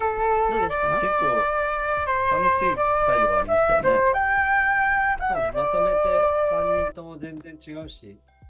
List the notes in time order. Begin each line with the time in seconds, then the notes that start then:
0.00 A4
0.69 D5
2.06 C5
2.76 D5
3.47 E5
3.83 C5
4.13 G5
5.19 F#5
5.34 E5
5.53 D5